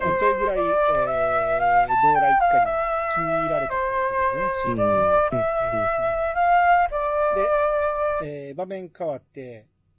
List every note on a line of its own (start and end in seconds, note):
0.00 0.52 C5
0.54 1.06 D5
1.06 1.59 E5
1.59 1.86 F5
1.88 2.15 A5
2.15 2.40 G5
2.40 2.65 F5
2.65 3.69 E5
3.69 4.75 C5
4.77 5.30 D5
5.30 6.34 E5
6.34 6.87 F5
6.91 8.23 D5